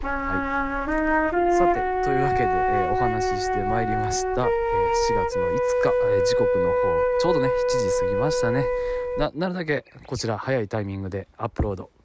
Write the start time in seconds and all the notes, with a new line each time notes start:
0.02 C#4
0.87 D#4
1.32 F4
1.74 F#4
4.42 A#4
5.30 B4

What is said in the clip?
はい。さて、というわけで、えー、お話ししてまいりました。えー、4月の5日、えー、時刻の方、ちょうどね、7時過ぎましたね。な、なるだけこちら早いタイミングでアップロード